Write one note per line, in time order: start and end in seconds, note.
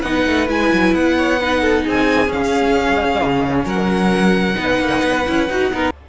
0.00 0.25 B3
0.00 0.47 D#4
0.00 1.14 B4
0.00 0.47 F#5
0.26 0.48 A3
0.47 0.71 G#3
0.47 1.38 E4
0.47 0.94 G#5
0.72 0.93 F#3
0.93 1.84 B3
0.93 1.85 F#5
1.17 1.39 C#5
1.39 2.26 D#4
1.39 1.61 B4
1.61 1.84 A4
1.84 2.28 C4
1.84 3.64 G#4
1.84 2.32 G#5
2.26 4.54 C#4
2.26 3.19 C#4
2.26 3.67 F5
3.22 3.65 C#3
3.64 4.56 F#3
3.64 4.55 A#4
3.64 5.91 F#5
4.54 4.79 B3
4.54 5.22 D#4
4.54 5.69 B4
4.79 5.02 A#3
5.03 5.26 B3
5.26 5.49 C#4
5.26 5.49 E4
5.49 5.72 D#4
5.49 5.72 F#4
5.72 5.91 B3
5.72 5.91 D#4
5.72 5.91 A#4